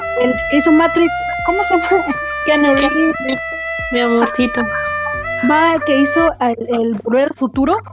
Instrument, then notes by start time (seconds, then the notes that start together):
trumpet
0.00 E5
1.04 F5
2.09 D5
3.13 E5
4.21 D5
5.23 E5
5.80 D5